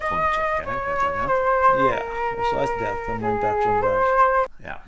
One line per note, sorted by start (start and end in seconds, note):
0.00 0.63 D#5
0.64 1.27 C#5
1.27 1.91 C5
1.91 3.19 A#4
3.21 3.82 G#4
3.82 4.45 C5